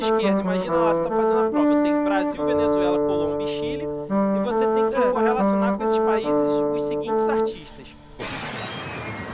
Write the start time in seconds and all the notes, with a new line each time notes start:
0.00 A3
0.21 G3
0.43 F#3
0.66 E3
1.08 A3
1.50 D4
2.36 D3
4.09 G3
4.48 A3
4.94 B3
5.13 A3
5.37 G3
5.78 A3
6.21 D3
7.05 A3